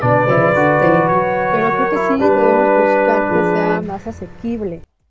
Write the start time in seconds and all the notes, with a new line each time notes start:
0.00 B2 D4 B4 D5
0.28 C#3 E4
0.54 D3 F#4
0.82 E3
1.08 F#3 C#5
1.65 A#4
1.94 E4
2.18 G3 D4 B4
3.28 F3 G#4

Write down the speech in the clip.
Este, pero creo que sí debemos buscar que sea más asequible,